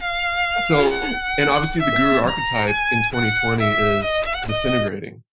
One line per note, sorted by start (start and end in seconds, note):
0.00 0.89 F5
0.89 1.78 F#5
1.79 2.23 E5
2.27 2.67 A#5
2.67 3.11 G#5
3.13 3.58 F#5
3.59 4.02 E5
4.02 4.24 D#5
4.25 4.33 E5
4.33 4.44 F#5
4.48 4.88 D#5